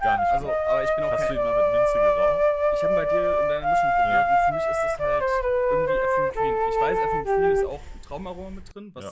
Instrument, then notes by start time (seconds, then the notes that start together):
flute
0.00 G5
0.17 F5
0.44 D#5
1.33 D5
3.61 F5
4.51 E5
4.98 D5
5.20 C5
5.42 B4
5.86 C5
6.35 A4
7.24 G4